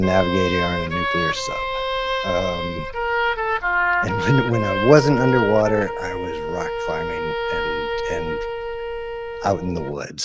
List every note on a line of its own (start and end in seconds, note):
0.01 0.90 C5
0.90 1.35 C#5
1.35 2.93 C5
2.93 3.36 A#4
3.36 3.59 A4
3.61 4.06 F4
4.07 4.52 A#4
4.52 4.96 C5
4.96 5.63 A#4
5.63 5.85 A4
5.85 9.91 A#4